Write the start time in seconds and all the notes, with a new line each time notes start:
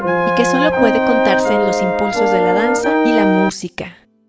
0.00 F3 F4 C5 G#5
0.72 C4 D#4 G5
1.44 G#3 F5
2.13 A#3 D4 A#4
2.83 D#4 G5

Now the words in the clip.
y que solo puede contarse en los impulsos de la danza y la música.